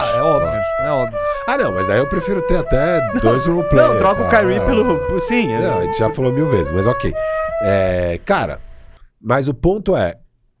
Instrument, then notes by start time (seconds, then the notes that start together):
flute
0.00 D5
0.44 E5
1.12 D5
1.33 C#5
2.20 B4
2.65 E5
3.08 C#5
3.56 D5
3.99 C#5
4.42 B4
5.27 A4
6.20 B4
6.64 C#5
7.12 D#5
7.50 E5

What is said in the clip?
Ah, é óbvio. lógico. É óbvio. Ah, não, mas daí eu prefiro ter até dois role players. Não, troca o tá? Kyrie pelo. Sim, é- Não, a gente já falou mil vezes, mas ok. É, cara, mas o ponto é,